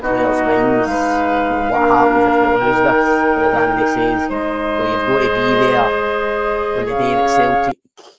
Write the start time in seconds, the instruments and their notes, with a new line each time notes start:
0.00 bassoon B3, clarinet D#4, oboe F#4, flute D#5
0.45 bassoon A#3
0.85 bassoon G#3, oboe B4, flute F5
1.70 bassoon A#3, clarinet D4, oboe A#4
2.59 bassoon D#3, clarinet D#4, flute G5
4.29 bassoon G#3, oboe C5, flute D#5
5.14 clarinet G#4
6.85 bassoon C#3, oboe C#5, flute F5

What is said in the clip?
players' minds, yeah. you know, what happens if we lose this? And as Andy says, you know, you've got to be there on the day that Celtic